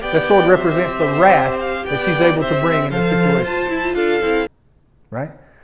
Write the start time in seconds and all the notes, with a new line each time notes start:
0.00 B3 G4 D5 G5
0.51 C4 C5 E5
1.60 F5
1.85 B3 D5 G5
2.37 C4 C5 E5
2.61 E5
2.90 F3 A4 C5 F5
3.41 F4 A5
3.68 E4
3.82 F4
3.94 D4 A4 F5
4.21 C4 E4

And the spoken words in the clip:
That sword represents the wrath that she's able to bring in a situation. Right?